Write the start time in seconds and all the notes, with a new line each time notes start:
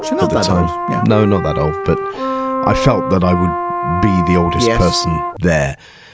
0.00 D#4
0.53 F4
1.07 G4
2.16 C4
3.20 F4